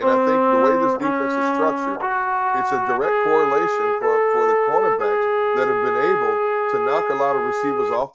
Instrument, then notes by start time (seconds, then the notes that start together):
trombone
0.00 C4
1.00 C#4
2.01 F#4
3.01 G#4
4.01 A4
5.00 G#4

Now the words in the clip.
And I think the way this defense is structured, it's a direct correlation for, for the cornerbacks that have been able to knock a lot of receivers off